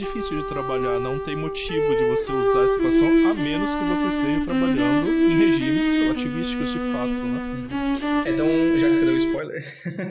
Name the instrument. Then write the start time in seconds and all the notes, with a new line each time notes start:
viola
0.01 G4
1.68 A4
2.27 G4
2.79 E4
3.36 D4
4.49 C4
4.76 D4
5.05 E4
5.60 D#4
6.15 B3
7.71 C#4
8.01 D4
8.25 E4